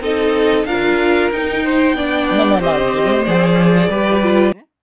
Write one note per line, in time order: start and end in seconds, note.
0.00 0.65 C4
0.00 0.66 D#4
0.00 0.67 A4
0.00 0.65 D#5
0.65 1.30 D4
0.65 1.32 F4
0.65 1.63 A#4
0.65 1.30 F5
1.31 1.93 D#4
1.31 1.96 D#4
1.31 2.61 G5
1.63 1.96 C5
1.93 2.58 B3
1.93 2.60 D4
1.93 2.59 D5
2.59 3.24 C4
2.59 3.25 G4
2.59 3.88 C5
2.59 3.25 D#5
3.25 3.88 F3
3.25 3.91 G#4
3.25 4.52 D5
3.88 4.52 G3
3.88 4.22 G4
3.88 4.52 B4
4.22 4.52 F4